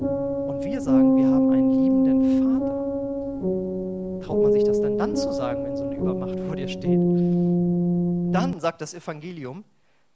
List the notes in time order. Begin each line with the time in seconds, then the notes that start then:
0.00 C#4
0.86 C4
2.57 C#4
3.41 F#3
4.31 G#3
5.13 C#4
6.00 F#3
6.84 F3